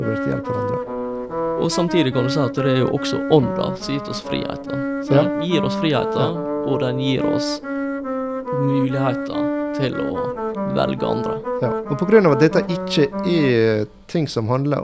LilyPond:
\new Staff \with { instrumentName = "bassoon" } { \time 4/4 \tempo 4 = 142 cis'4 b4 b,4 e4 | e'8 dis'8 cis'4 c'4 cis'4 | fis4 gis4 cis4 cis'4 | d'4 g4 a4 d4~ |
d4 d'4 cis'4 c'4 | b4 cis'4 d'4. cis'8 | b8 a8 g4 a4 b8 a8 | gis4 a8 g8 fis4 g4 | }